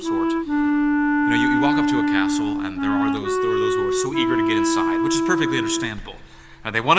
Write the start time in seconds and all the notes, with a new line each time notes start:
0.00 E4
0.44 D4
2.73 C#4
3.21 F#4
4.10 E4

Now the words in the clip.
sort. You know, you, you walk up to a castle and there are those there are those who are so eager to get inside, which is perfectly understandable. They want